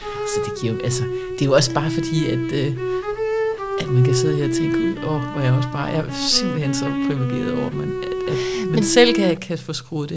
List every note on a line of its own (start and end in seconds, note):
0.01 0.55 G#4
0.55 1.65 F#4
1.65 2.75 E4
2.76 3.02 F#4
3.02 3.16 G#4
3.16 3.57 A4
3.57 3.84 G4
3.84 4.39 F#4
4.41 4.95 E4
4.95 6.05 D4
6.08 6.31 C#4
6.31 6.58 B3
6.60 7.15 C#4
7.16 7.71 B3
7.71 8.79 F#4
8.79 9.34 E4